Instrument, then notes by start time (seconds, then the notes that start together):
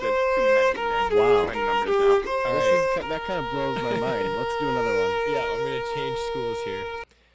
violin
0.00 C5
0.76 A#4
1.10 G#4
1.53 A#4
1.86 G4
2.25 C5
3.01 A#4